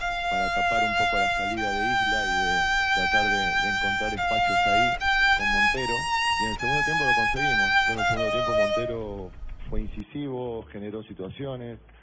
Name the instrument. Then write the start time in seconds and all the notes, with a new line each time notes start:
violin
0.00 F5
1.56 G5
4.17 F5
5.00 G5
5.39 G#5
5.76 A#5
6.59 G#5
7.35 G5
7.97 F5
8.16 D#5